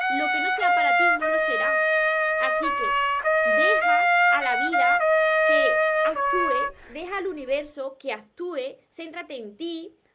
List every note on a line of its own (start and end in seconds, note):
0.00 0.58 F#5
0.60 1.18 F5
1.20 2.62 D#5
2.62 3.21 C#5
3.23 3.81 D#5
3.81 4.39 F5
4.40 4.69 F#5
4.72 4.99 F5
4.99 6.14 D#5
6.14 6.73 C#5